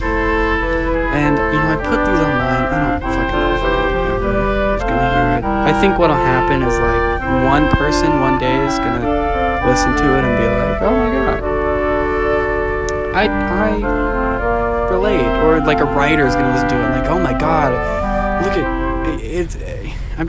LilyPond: <<
  \new Staff \with { instrumentName = "flute" } { \time 4/4 \tempo 4 = 100 c''4 b'4 c''4 d''4 | e''8 f''8 g''2 d''4 | f''4 g''4 a''4 g''4~ | g''4 a''4. g''8 f''4 |
g''8 fis''8 e''2 d''4~ | d''2 ais'4 c''4 | d''4 e''4 f''2 | e''4 d''2 c''4 | }
  \new Staff \with { instrumentName = "oboe" } { \time 4/4 a'4. gis'8 a'4 g'4~ | g'4 c''2 b'4 | c''4 ais'4 a'4 d''4 | c''4. d''8 e''4 d''4~ |
d''2 cis''4 a'4~ | a'2 g'4 f'4~ | f'4 c''4 f'4 g'4~ | g'4 a'4 g'2 | }
  \new Staff \with { instrumentName = "clarinet" } { \time 4/4 e'2. d'4 | c'8 d'8 e'8 f'8 g'2 | c'8 d'8 e'4 f'2 | e'4 f'4 e'4 a'4 |
d'4 b'4 a'8 g'8 fis'4~ | fis'2 d'8 dis'8 d'8 c'8 | ais4 c'2 d'4~ | d'8 c'4 b16 a16 b4 e'4 | }
  \new Staff \with { instrumentName = "bassoon" } { \time 4/4 a4 e4 a4 b4 | c'4 c8 d8 e8 f8 g4 | a4 g4 f4 ais4 | c'4 d'4 cis'4 d'8 c'8 |
b8 a8 g4 a4 d4~ | d2 g4 a4 | ais2 a4 b4 | c'4 f4 g4 c4 | }
>>